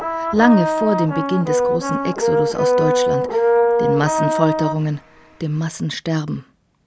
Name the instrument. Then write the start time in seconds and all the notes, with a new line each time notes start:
trombone
0.00 E4
0.37 D#4
1.08 C#4
1.44 B3
1.80 C#4
2.18 A#3
2.55 B3
3.30 A#3
4.04 D#4